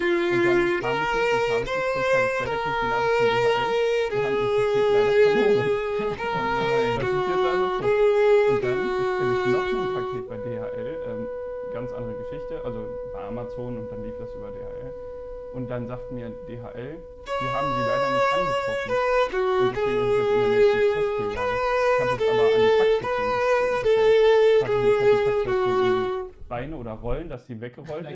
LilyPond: \new Staff \with { instrumentName = "violin" } { \time 4/4 \tempo 4 = 73 f'4 ais'4 c''4 ais'4~ | ais'4 gis'2~ gis'8 ais'8~ | ais'8 fis'4 gis'4 fis'4.~ | fis'8 b'2.~ b'8~ |
b'1~ | b'4 cis''2 b'8 fis'8 | gis'2 b'4 a'4 | b'4 a'4 gis'4 fis'4 | }